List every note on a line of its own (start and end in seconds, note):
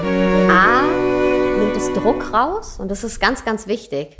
0.00 0.60 F#3
0.00 0.31 C#4
0.00 0.58 A#4
0.00 0.60 C#5
0.31 0.45 D4
0.47 0.62 E4
0.60 2.35 B2
0.60 2.35 D4
0.60 2.33 F#4
0.60 2.33 B4